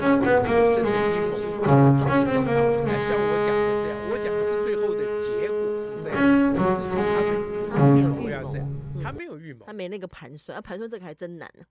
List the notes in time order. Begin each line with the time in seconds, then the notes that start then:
0.00 C#4
0.24 B3
0.46 A#3
0.83 G#3
1.65 C#3
2.07 C#4
2.26 C4
2.46 A#3
2.86 G#3
6.14 C#4
6.57 F#3
6.96 G#3
7.77 C#3